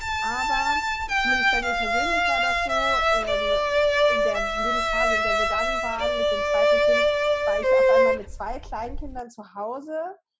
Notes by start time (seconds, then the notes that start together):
0.00 A5
1.08 G5
1.62 F5
2.69 E5
3.27 D5
4.34 E5
5.99 D5
7.62 C5